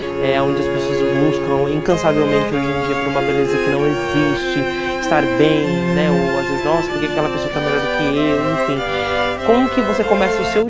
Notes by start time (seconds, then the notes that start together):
0.00 C#3 F4 G#4 C#5
1.88 G#3 G#4 C5 D#5
2.51 C#4 C#5 F5
3.13 F4 G#4
3.45 C4 G#5
3.77 A#3 C#5 G5
4.40 C4 C5
5.02 E4
5.62 F3 F4 A5
6.25 F4
6.58 E4
6.88 D4 D5
7.18 C4
7.52 B3 G4 G5
8.13 C4 C5 E5
8.77 B3 D5 F5
9.36 C4 C5 E5
9.68 B3
10.02 A3 A4 F5